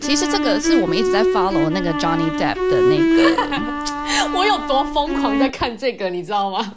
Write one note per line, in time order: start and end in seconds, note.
0.02 0.63 D4
0.63 0.83 E4
0.83 1.46 F#4
1.50 1.70 E4
1.70 2.54 D4
2.55 2.96 F#4
2.96 3.35 E4
3.35 5.04 D4
5.07 5.49 C#4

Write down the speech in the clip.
其实这个是我们一直在 follow 那个 Johnny Depp 的那个。我有多疯狂在看这个，你知道吗？